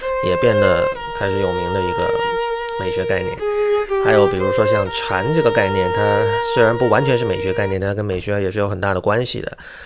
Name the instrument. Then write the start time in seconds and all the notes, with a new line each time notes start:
violin
0.00 C5
0.95 A#4
3.39 G#4
3.88 G4
4.38 C5
4.85 A#4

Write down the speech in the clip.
也变得开始有名的一个美学概念。还有比如说像禅这个概念，它虽然不完全是美学概念，但它跟美学也是有很大的关系的。